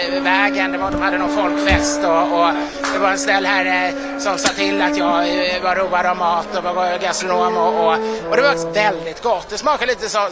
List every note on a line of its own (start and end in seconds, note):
0.00 0.88 C#4
0.88 2.69 D4
2.73 4.55 C#4
4.57 5.46 D4
5.46 7.28 G#3
7.28 8.18 A3
8.18 9.09 E3